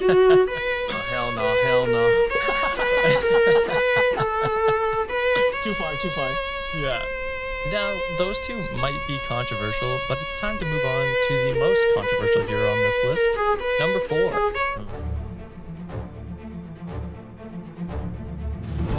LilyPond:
\new Staff \with { instrumentName = "viola" } { \time 4/4 \tempo 4 = 130 fis'4 b'4 cis''4 b'4 | ais'4 cis''4 b'4 ais'4 | b'4 a'2 b'4 | cis''2. c''4~ |
c''2. cis''4~ | cis''2. b'4~ | b'4 ais'4 b'8 ais'8 b'4~ | b'8 ais'8 gis'8 b'4 ais'8 gis'8 cis''8 | }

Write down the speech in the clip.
oh hell no, hell no. too far, too far. yeah. Now, those two might be controversial, but it's time to move on to the most controversial hero on this list. Number four. Oh.